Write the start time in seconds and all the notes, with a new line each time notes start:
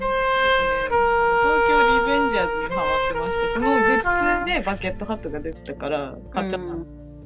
0.00 C5
0.90 A#4
2.70 C5
3.14 A#4
3.61 A4
4.03 F4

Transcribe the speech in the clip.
ちょっとねあの東京リベンジャーズにハマってましてそのグッズでバケットハットが出てたから買っちゃった、うん